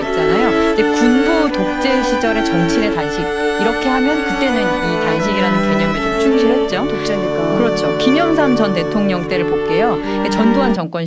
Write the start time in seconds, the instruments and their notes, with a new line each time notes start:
0.00 cello C#4, viola F#4, violin A4 E5
0.40 viola E4
0.75 cello D4, viola D4, violin F#5
1.11 cello C#4
1.49 cello B3, violin B4 G5
2.23 cello C#4, viola E4, violin A4
2.96 cello D4, viola D4, violin F#5
4.13 cello C#4
4.47 cello B3, violin B4
4.82 cello A3
5.19 cello G3, violin E5
5.94 cello A3, viola C#4, violin A4
6.32 violin D5
6.69 cello D3, viola A3, violin F#4
9.28 viola D4, violin A4
10.02 cello G3, violin G4 A#4